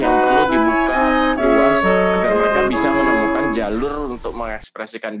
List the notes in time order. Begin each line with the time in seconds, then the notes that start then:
0.00 D#4 F#4 B4 F#5
0.46 E4 G#5
0.66 C#5
0.92 C4 D#4 D#5
1.36 C#4 G#4 C#5 E5
1.81 F#3 A4 D#5
2.26 G#3 G#4 C5
2.51 F#4
2.70 C#3 E4 G#4 C#5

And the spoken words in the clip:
yang perlu dibuka luas agar mereka bisa menemukan jalur untuk mengekspresikan